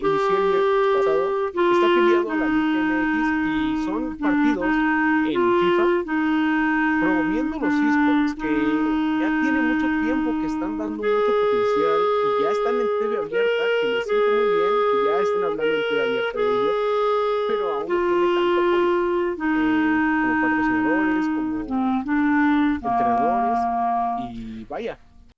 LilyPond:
\new Staff \with { instrumentName = "clarinet" } { \time 4/4 \tempo 4 = 79 g'2 f'4 dis'4~ | dis'4. d'8 dis'4 f'4 | dis'2 d'4 dis'4~ | dis'2~ dis'8 gis'4.~ |
gis'4. ais'4 gis'4.~ | gis'8 ais'4 gis'2 f'8~ | f'4. dis'2~ dis'8~ | dis'8 c'8 d'4 ais2 | }